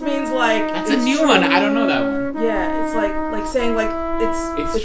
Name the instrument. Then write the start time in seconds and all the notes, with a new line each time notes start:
bassoon
0.00 D#4
1.17 C#4
2.33 D#4
3.58 E4